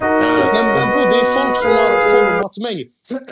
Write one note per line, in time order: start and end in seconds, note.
0.00 0.39 D#4
0.00 1.63 F#4
0.00 0.81 A#4
0.00 1.61 D#5
0.41 0.80 C#4
0.80 1.61 B3
0.80 2.43 B4
1.61 2.03 A#3
1.61 2.43 G#4
1.61 2.42 F5
2.04 2.43 G#3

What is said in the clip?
Eh, Men, men bror, det är folk som har format mig.